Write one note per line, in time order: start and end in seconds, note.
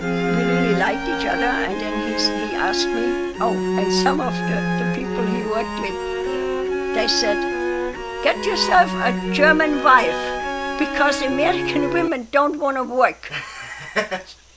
0.00 0.84 F3
0.00 0.84 C4
0.00 0.84 G#4
0.00 0.83 F5
0.84 1.67 A#3
0.84 1.67 C#4
0.84 1.68 A#4
0.84 1.68 G5
1.68 2.50 G#3
1.68 2.49 D#4
1.68 2.50 C5
1.68 3.34 G#5
2.49 3.34 C#4
2.49 3.33 F4
2.49 8.34 C#5
3.34 4.18 F#3
3.34 4.18 F#4
3.34 4.17 A#5
4.18 4.99 F3
4.18 5.86 G#4
4.18 5.01 G#5
4.99 5.40 F#3
4.99 6.69 A#5
5.45 5.87 G#3
5.86 6.24 A#3
5.86 7.09 F#4
6.24 6.66 C4
6.67 7.51 C#4
6.67 7.93 G#5
7.09 7.92 F4
7.51 7.92 B3
7.92 8.34 A#3
7.92 10.84 F#4
7.92 9.60 A#5
8.34 8.76 G#3
8.34 8.75 B4
8.76 9.56 F#3
8.76 9.17 C#5
9.22 9.59 A#4
9.56 10.39 B3
9.56 10.42 D#5
9.56 12.08 G#5
10.42 11.26 C#4
10.42 11.67 C#5
10.84 11.25 D#4
11.27 12.08 C#3
11.27 12.08 F4
11.69 12.08 B4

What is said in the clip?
We really liked each other, and then he's, he asked me, oh, and some of the, the people he worked with, Yeah. they said, get yourself a German wife, because American women don't want to work.